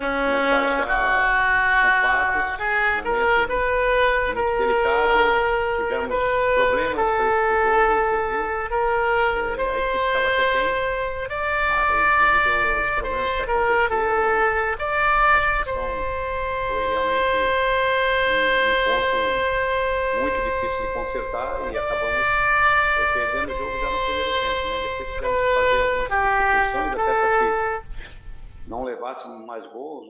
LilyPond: \new Staff \with { instrumentName = "oboe" } { \time 4/4 \tempo 4 = 69 cis'4 fis'2 gis'8 ais'8 | b'4 ais'2 b'4 | a'2 ais'4 c''4~ | c''4 d''2 c''8 ais'8 |
a'4 d''4 c''2~ | c''1~ | c''4 d''2 c''4~ | c''4 b'4 g'4 a'4 | }